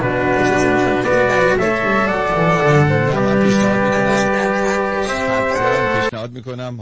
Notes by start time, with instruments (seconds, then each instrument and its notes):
0.00 double bass B2, cello D4, flute F#4, trumpet B4
1.03 double bass B3, cello F#4, flute B4, trumpet D5
1.58 double bass A3, cello A4, flute C#5, trumpet E5
1.82 double bass G3
2.06 double bass F#3, flute D5, trumpet F#5
2.34 double bass E3
2.63 double bass D3
2.89 flute C5
3.10 double bass G3, cello G4, flute B4, trumpet D5
5.07 double bass C4, flute C5, trumpet E5
5.55 double bass B3, cello A4, trumpet F#5
5.85 double bass A3